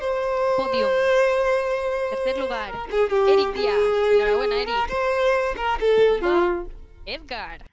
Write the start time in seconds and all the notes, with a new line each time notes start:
0.00 C5
2.66 A#4
2.91 G#4
3.09 G4
3.56 G#4
4.65 A#4
4.88 C5
5.56 A#4
5.80 A4
6.21 F4